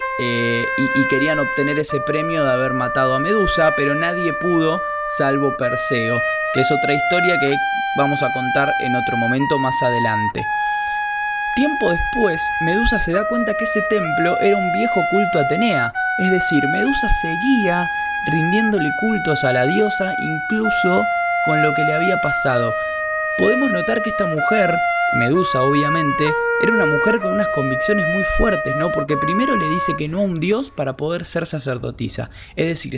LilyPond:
\new Staff \with { instrumentName = "trumpet" } { \time 4/4 \tempo 4 = 64 c''2 d''2~ | d''2 dis''4 f''4 | g''2 ais''4 gis''4~ | gis''2 dis''4 f''4~ |
f''4 fis''4 gis''2 | fis''2 f''2 | dis''2 f''4 cis''4 | ais'4 dis''2 cis''4 | }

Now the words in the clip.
eh, y, y, querían obtener ese premio de haber matado a Medusa, pero nadie pudo salvo Perseo, que es otra historia que vamos a contar en otro momento más adelante. Tiempo después, Medusa se da cuenta que ese templo era un viejo culto a Atenea, es decir, Medusa seguía rindiéndole cultos a la diosa incluso con lo que le había pasado. Podemos notar que esta mujer, Medusa obviamente, era una mujer con unas convicciones muy fuertes, ¿no? Porque primero le dice que no a un dios para poder ser sacerdotisa, es decir,